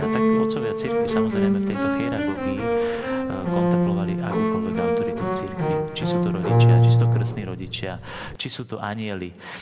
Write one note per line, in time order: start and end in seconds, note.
0.00 0.86 A3
0.86 1.08 A#3
1.09 1.30 A3
1.30 1.72 G3
1.72 2.15 C#4
2.16 2.35 D4
2.35 2.57 C4
2.58 3.01 A#3
3.01 3.44 C4
3.44 4.30 F3
4.33 4.75 A3
4.75 5.18 A#3
5.19 5.59 F#3
5.59 6.02 D#3
6.02 6.45 F3
6.46 7.33 A#2